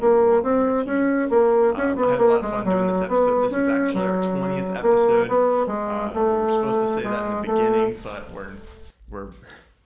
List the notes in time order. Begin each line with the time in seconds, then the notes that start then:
0.00 A#3
0.42 C4
0.85 C#4
1.30 A#3
1.77 C#4
1.96 B3
2.17 A#3
2.41 G#3
2.64 F#3
3.08 B3
3.50 C#4
3.94 F#3
4.82 A#3
5.28 B3
5.66 G#3
6.14 A3
7.03 G#3
7.45 A3